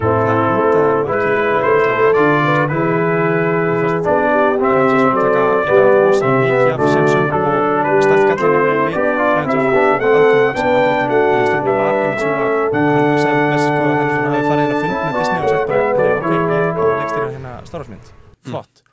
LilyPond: <<
  \new Staff \with { instrumentName = "trumpet" } { \time 4/4 \tempo 4 = 111 a'2 b'4 c''4 | d''4 b'2~ b'8 d''8~ | d''8 e''4 d''2 e''8~ | e''8 d''4 a'4 b'4 c''8~ |
c''8 d''4 e''4 fis''4 g''8~ | g''8 fis''4 e''2 fis''8~ | fis''2~ fis''8 a''4.~ | a''8 fis''8 e''8 d''8 cis''8 d''8 cis''4 | }
  \new Staff \with { instrumentName = "horn" } { \time 4/4 e'2 b'4. a'8~ | a'8 b'8 gis'2. | g'4. a'4 g'4.~ | g'8 fis'4 a'4 g'4 f'8 |
e'8 d'4 g'4 a'4 b'8~ | b'8 fis'4 b'4 a'4.~ | a'1 | d''8 cis''8 b'8 a'8 gis'4 a'4 | }
  \new Staff \with { instrumentName = "trombone" } { \time 4/4 c'2 e'2 | f'4 e'2~ e'8 d'8~ | d'8 c'2 b4 c'8 | b8 a4 d'2 c'8~ |
c'8 g'8 f'8 e'8 d'8 c'4 d'8~ | d'2~ d'8 cis'4 d'8~ | d'2.~ d'8 e'8 | fis'4 b4 e'2 | }
  \new Staff \with { instrumentName = "tuba" } { \time 4/4 a,4 a4 gis4 a4 | d4 e2~ e8 b8~ | b8 c'4 fis4 g4 c8~ | c8 d4 fis4 g4 a8~ |
a8 b4 c'8 b8 a4 b8~ | b8 a4 g4 a4 d8~ | d4. d'2 cis'8 | b8 a8 gis8 fis8 e4 a4 | }
>>